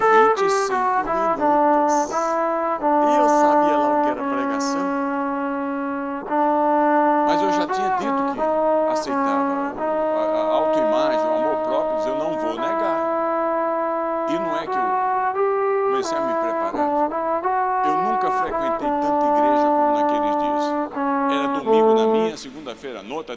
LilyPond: \new Staff \with { instrumentName = "trombone" } { \time 4/4 \tempo 4 = 86 a'8 g'8 fis'8 e'8 d'4 e'4 | d'2 cis'2~ | cis'4 d'2 fis'8 cis'8 | dis'4 cis'4 dis'2~ |
dis'2 e'2~ | e'4 fis'4 g'4 e'4 | d'8 e'8 fis'4. e'8 d'4~ | d'2 cis'4 a4 | }